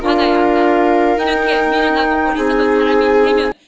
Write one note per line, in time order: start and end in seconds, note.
0.00 1.16 D4
0.00 1.18 F4
0.00 2.35 A#4
0.00 1.18 F5
1.16 2.34 D#4
1.16 3.52 D#4
1.16 2.36 G5
2.35 3.52 C4
2.35 3.52 G#4
2.35 3.52 G#5